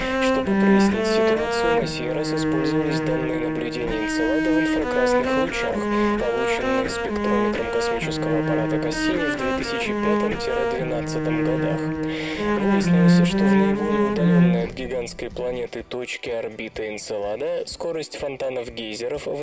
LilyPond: \new Staff \with { instrumentName = "cello" } { \time 4/4 \tempo 4 = 131 c'4 g4 a4 ais4 | dis1~ | dis8 dis'2 b4 c'8 | ais8 gis4 ais4 c'8 ais8 gis8~ |
gis8 ais4 dis2 dis'8 | d'8 c'8 ais8 gis4 ais4 dis8~ | dis2. gis8 g8 | f4 g4 gis4 f4 | }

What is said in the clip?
Чтобы прояснить ситуацию, на сей раз использовались данные наблюдения Энцелада в инфракрасных лучах, полученные спектрометром космического аппарата Кассини Кассини в 2005-2012 годах. Выяснилось, что в наиболее удаленной от гигантской планеты точке орбиты Энцелада скорость фонтанов гейзеров в